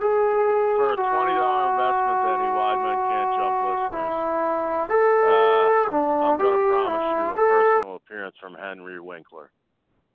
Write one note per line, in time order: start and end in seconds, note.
0.00 0.97 G#4
0.97 3.92 F#4
3.92 4.89 E4
4.89 5.87 A4
5.91 6.38 D4
6.38 6.85 G4
6.85 7.35 E4
7.36 7.83 A4